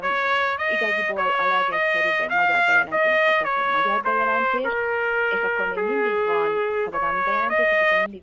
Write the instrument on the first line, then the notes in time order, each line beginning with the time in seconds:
trumpet
0.02 C#5
0.58 D#5
1.16 C#5
1.71 D#5
2.29 F5
2.91 D#5
3.44 C#5
4.04 C5
4.64 A#4
5.76 G#4
6.92 C#5
7.49 D#5